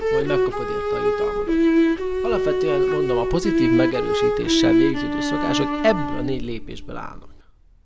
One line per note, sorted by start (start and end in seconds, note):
0.00 0.25 A4
0.25 0.50 F#4
0.51 1.47 G#4
1.47 1.96 E4
1.97 3.43 F#4
3.43 3.93 E4
3.93 4.42 G#4
4.45 4.93 E4
4.93 6.40 D4